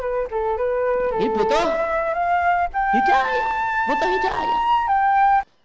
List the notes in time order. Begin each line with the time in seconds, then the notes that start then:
0.00 B4
0.30 A4
0.57 B4
1.11 A4
1.61 E5
2.13 F5
2.73 G5
3.23 A5
4.33 A#5
4.87 G5